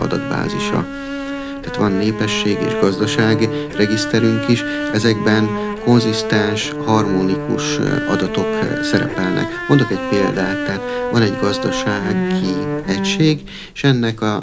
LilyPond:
\new Staff \with { instrumentName = "cello" } { \time 4/4 \tempo 4 = 145 cis'4 gis4 cis'2 | b8 a8 gis4 a4 d4~ | d4 d'4 cis'4 d'4 | gis2 a2 |
d2. d'4 | a4 d'4 e'4 f'4 | c'4 d'4 b4 c'4~ | c'4 fis4 d4 g4 | }